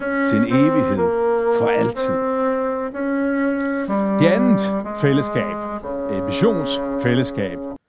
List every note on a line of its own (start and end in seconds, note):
0.00 0.48 C#4
0.50 0.97 C4
0.97 1.94 A#3
1.94 2.91 C4
2.93 3.87 C#4
3.87 4.83 G3
4.83 5.80 G#3
5.82 7.75 C#3